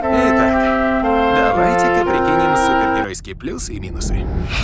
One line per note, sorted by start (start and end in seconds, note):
0.00 1.01 C4
0.00 1.52 C4
0.00 0.52 A4
0.00 1.03 E5
0.52 1.03 G4
1.01 1.52 A3
1.01 1.54 C5
1.01 2.04 F5
1.52 2.04 F3
1.52 2.54 F4
1.52 2.05 A4
2.04 3.04 C4
2.04 3.04 A#4
2.04 3.04 G5
2.56 3.04 E4